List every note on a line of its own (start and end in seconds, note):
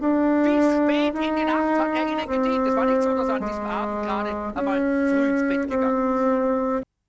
0.00 1.13 D4
1.13 2.26 D#4
2.26 3.39 C4
3.39 4.52 G#3
4.54 5.68 C#4
5.69 6.82 C4